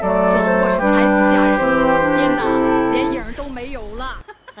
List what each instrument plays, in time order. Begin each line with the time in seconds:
0.00 bassoon F#3, clarinet A3, oboe A4, flute D5
0.45 flute C5
0.77 bassoon G3, clarinet D4, oboe G4, flute B4
1.57 bassoon E3, clarinet C4, flute C5
2.00 clarinet D4
2.38 bassoon C3, clarinet E4, flute A4